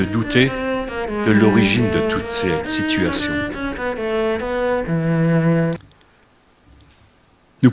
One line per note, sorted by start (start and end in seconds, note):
0.00 0.22 D#4
0.22 0.44 D4
0.46 0.88 C4
0.88 1.08 A#3
1.08 1.30 G#3
1.32 1.76 G3
1.77 2.20 A3
2.20 2.64 A#3
2.64 3.07 D#4
3.07 3.18 C#4
3.18 3.51 D4
3.54 3.76 C#4
3.76 3.96 B3
3.96 4.40 A3
4.40 4.84 B3
4.87 5.75 E3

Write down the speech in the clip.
douter de l'origine de toute cette situation? Nous